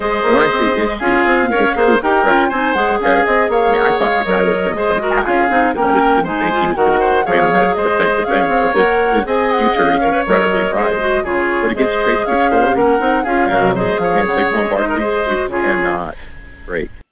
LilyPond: <<
  \new Staff \with { instrumentName = "flute" } { \time 4/4 \tempo 4 = 120 dis''2 f''2 | g''4 gis''8 fis''8 f''8 dis''8 f''8 fis''8 | f''8 dis''2 f''4 g''8~ | g''8 gis''4 fis''4 f''4 dis''8~ |
dis''8 f''4 fis''4 gis''8 fis''8 f''8~ | f''8 dis''2 cis''4 dis''8~ | dis''8 f''4 fis''4 f''4 dis''8 | f''8 fis''8 dis''2 cis''4 | }
  \new Staff \with { instrumentName = "oboe" } { \time 4/4 c''2 gis'4 cis''8 c''8 | ais'4 c''4 gis'4 cis''4~ | cis''4. c''8 ais'8 gis'4 ais'8~ | ais'8 c''4 ais'8 c''8 cis''4 c''8~ |
c''8 cis''2 dis''4. | cis''4. c''4 gis'4 c''8~ | c''8 cis''8 c''8 ais'4 gis'8 ais'8 c''8 | cis''4. c''16 ais'16 c''4 gis'4 | }
  \new Staff \with { instrumentName = "clarinet" } { \time 4/4 gis'2 f'4 ais'8 gis'8 | g'8 f'8 dis'8 gis'2~ gis'8~ | gis'8 ais'4 gis'8 fis'8 f'8 dis'8 cis'8~ | cis'8 dis'8 f'8 fis'4 gis'4.~ |
gis'4. ais'4 gis'4. | ais'16 b'16 ais'4 gis'8 fis'8 f'4 gis'8~ | gis'4. cis'8 dis'8 f'8 fis'8 gis'8~ | gis'4. dis'8 gis'8 fis'8 f'4 | }
  \new Staff \with { instrumentName = "bassoon" } { \time 4/4 gis8 ais8 c'8 gis8 cis'8 c'8 cis'8 ais8 | dis'8 cis'8 c'8 gis8 cis'8 c'8 ais4 | gis8 fis4 gis4 cis'8 c'8 ais8~ | ais8 gis4 dis4 f8 fis8 gis8~ |
gis8 cis'8 c'8 ais4 c'4 cis'8~ | cis'8 fis4 gis4 cis4 gis8~ | gis8 cis'4 ais8 c'8 cis'8 fis4 | f8 cis8 gis2 cis4 | }
>>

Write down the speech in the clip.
And when I say issues, he's a true freshman. Okay. I mean, I thought the guy was going to play tackle because I just didn't think he was going to supplant him at defensive end. So his, his future is incredibly bright. But against Trace McSorley um, mm-hmm. and Saquon Barkley, you cannot break